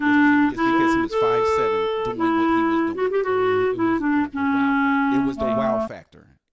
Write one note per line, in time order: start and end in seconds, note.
0.00 0.52 D4
0.54 1.08 E4
1.09 2.16 A4
2.16 2.95 E4
2.95 3.08 F#4
3.10 3.23 G4
3.23 3.75 F#4
3.75 3.99 E4
3.99 4.26 D4
4.33 5.35 C#4
5.35 5.88 A3